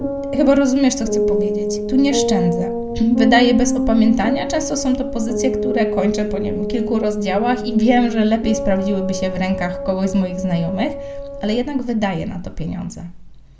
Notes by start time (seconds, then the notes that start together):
0.00 C#4
1.05 G#3
2.10 A#3
3.14 C4
4.23 C#4
5.28 G#3
8.42 C#4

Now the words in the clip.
chyba rozumiesz, co chcę powiedzieć. Tu nie szczędzę. Wydaję bez opamiętania. Często są to pozycje, które kończę po nie wiem, kilku rozdziałach i wiem, że lepiej sprawdziłyby się w rękach kogoś z moich znajomych, ale jednak wydaję na to pieniądze.